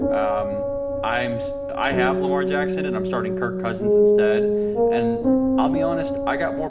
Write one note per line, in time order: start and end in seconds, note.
0.00 1.90 C#4
1.91 3.80 F#3
3.80 4.75 G#3
4.75 5.23 A#3
5.23 5.71 C4
5.71 6.67 C#4